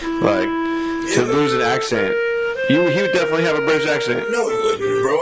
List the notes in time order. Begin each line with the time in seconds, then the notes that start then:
0.01 E4
1.25 A4
1.93 A#4
2.55 C5
3.17 A#4
4.46 A4
4.79 G4